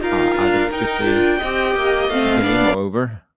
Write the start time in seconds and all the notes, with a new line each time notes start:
0.00 D#4 F4 A#4 F5
0.36 D4
0.71 D#4 G5
1.03 D4 F4
1.38 C4 D#5
1.44 G4
1.75 A#3
2.08 A3 C4 F5
2.41 B3 D4 D5